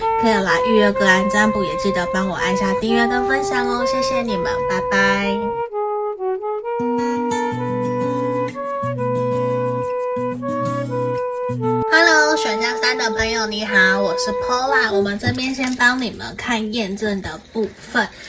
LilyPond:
\new Staff \with { instrumentName = "saxophone" } { \time 4/4 \tempo 4 = 127 a'4 b'4 c''2~ | c''4 b'4 g'2 | c''4 b'2 ais'4 | gis'4 fis'8 gis'8 ais'2 |
b'2 cis''4 b'4~ | b'2 cis''4 b'4~ | b'8 a'2.~ a'8~ | a'4 b'2 a'8 g'8 | }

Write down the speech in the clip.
可以来预约个案占卜，也记得帮我按下订阅跟分享哦，谢谢你们，拜拜。Hello，选项三的朋友你好，我是 Paula。我们这边先帮你们看验证的部分，